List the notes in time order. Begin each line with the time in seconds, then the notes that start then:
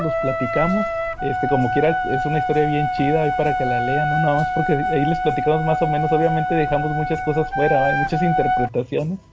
0.00 E5
1.16 F#5
7.51 G5
8.10 F#5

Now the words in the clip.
los platicamos. Este, como quiera, es una historia bien chida ahí para que la lean, no nada más porque ahí les platicamos más o menos, obviamente dejamos muchas cosas fuera, hay muchas interpretaciones,